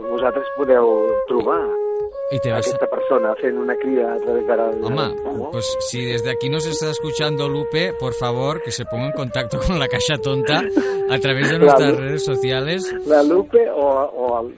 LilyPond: \new Staff \with { instrumentName = "horn" } { \time 4/4 \tempo 4 = 142 cis''2 c''4 gis'4~ | gis'4 cis''2 c''4 | gis'1~ | gis'4 c''4 ais'2~ |
ais'1~ | ais'4 dis''4 d''8 c''8 b'4 | a'4 g'2 a'4~ | a'8 g'4. fis'4 d'4 | }